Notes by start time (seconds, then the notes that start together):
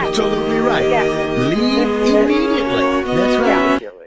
0.00 D#3 A#3 G4 D#5
1.53 G#3 B3 G#4
2.27 A#3 C#4 C#5
2.66 F#4
3.03 B3 D#5
3.43 C#4 E5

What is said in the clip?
absolutely right. You got me. Leave immediately. That's right. Yeah. Immediately.